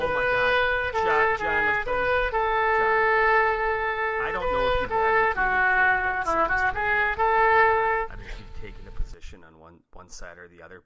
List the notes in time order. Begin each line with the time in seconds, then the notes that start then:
0.00 B4
0.93 A4
1.39 G#4
1.86 B4
2.32 A4
4.40 B4
4.89 A4
5.35 F#4
6.25 E4
6.48 F#4
6.74 G#4
7.17 A4